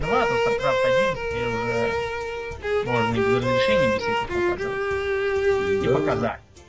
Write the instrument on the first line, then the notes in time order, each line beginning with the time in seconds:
violin
0.02 A#4
0.58 C5
1.14 A#4
2.61 G#4
2.85 A#4
3.15 G4
3.42 C5
3.98 A#4
4.28 F4
4.57 G4